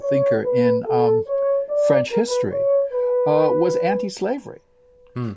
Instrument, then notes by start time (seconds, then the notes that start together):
horn
0.00 C#5
0.43 B4
0.85 A4
1.25 C#5
1.68 D5
2.10 A#4
2.27 B4
2.50 C#5
2.90 B4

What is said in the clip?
thinker in um, French history, uh, was anti slavery. Hmm.